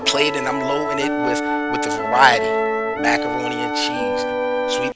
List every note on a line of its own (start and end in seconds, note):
0.00 0.98 C#4
0.00 1.00 E4
0.00 3.93 A4
0.00 1.00 E5
0.98 1.96 D4
0.98 1.98 D4
0.98 1.98 F#5
1.96 2.96 A3
1.96 2.94 C#4
1.96 2.96 E5
2.96 3.94 D4
2.96 4.92 D4
2.96 3.93 F#5
3.93 4.92 B3
3.93 4.92 B4
3.93 4.91 G5